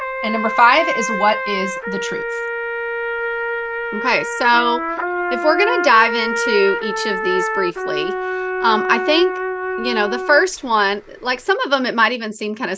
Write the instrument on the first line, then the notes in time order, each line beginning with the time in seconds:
trumpet
0.00 C5
1.82 A#4
4.52 E4
5.00 F4
5.89 A#4
6.81 A4
7.75 F#4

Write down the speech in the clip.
And number five is What is the truth? Okay, so if we're going to dive into each of these briefly, um, I think you know the first one like some of them it might even seem kind of